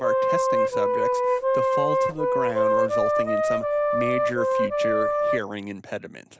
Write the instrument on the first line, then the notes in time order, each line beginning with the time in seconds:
saxophone
0.00 C5
0.69 B4
1.40 C5
2.16 B4
2.52 C5
2.88 D5
3.24 D#5
3.60 D5
4.34 C5
4.68 D5